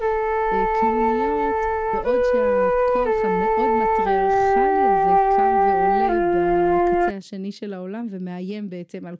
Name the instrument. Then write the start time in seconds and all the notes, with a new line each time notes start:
flute
0.00 A4
2.03 B4
3.05 A4
4.05 G4
6.08 F4